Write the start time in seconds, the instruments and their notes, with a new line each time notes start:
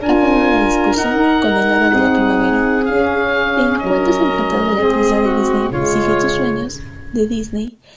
0.00 tuba D4, saxophone F4, violin A#4, oboe G#5
0.94 saxophone D#4, tuba D#4, oboe F#5
1.93 tuba C4, violin G#4
2.85 tuba C#4, saxophone C#4, oboe F5
3.78 tuba F#3, violin A#4, oboe D#5
4.76 tuba G#3, saxophone C4, violin G#4
5.25 violin F#4
5.71 tuba C#3, saxophone G#3, violin F4, oboe C#5